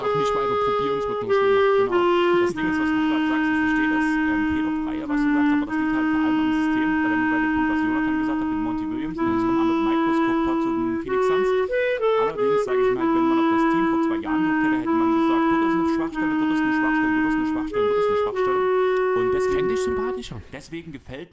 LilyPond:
\new Staff \with { instrumentName = "clarinet" } { \time 4/4 \tempo 4 = 95 gis'2 g'4 f'4 | dis'1 | d'4 dis'2.~ | dis'2~ dis'8 e'4.~ |
e'4. fis'4 b'8 a'8 gis'8 | fis'8 e'2 dis'4 e'8~ | e'4. dis'2~ dis'8 | gis'4 fis'2. | }